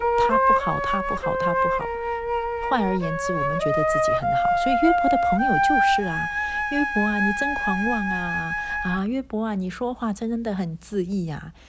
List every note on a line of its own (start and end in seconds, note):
0.00 0.30 A#4
0.30 0.59 C5
0.59 1.19 C#5
1.22 1.79 C5
1.79 2.99 A#4
3.00 3.59 C#5
3.59 4.19 D#5
4.21 5.38 F5
5.38 5.98 G5
5.98 8.98 G#5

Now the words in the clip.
他不好，他不好，他不好。换而言之，我们觉得自己很好。所以约伯的朋友就是啊，约伯啊，你真狂妄啊啊，约伯啊，你说话真的很自义啊。